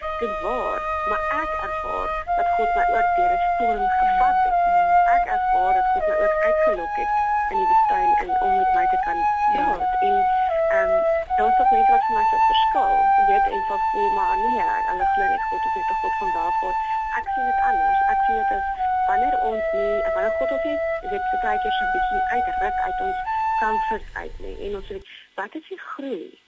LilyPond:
\new Staff \with { instrumentName = "flute" } { \time 4/4 \tempo 4 = 80 dis''2. f''4~ | f''4 fis''4 f''4 fis''4 | dis''4 gis''4 a''8 gis''8 fis''4 | gis''4 fis''4 e''4 fis''8 g''8 |
a''4 g''4 a''2 | g''8 a''2~ a''8 g''4~ | g''4 fis''4 e''2 | fis''2. a''4 | }